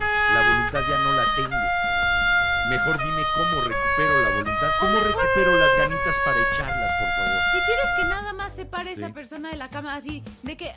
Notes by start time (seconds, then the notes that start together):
0.00 G#4
0.74 D#5
1.50 F5
2.98 D#5
3.70 C#5
4.44 D#5
5.17 C5
5.89 C#5
6.67 F5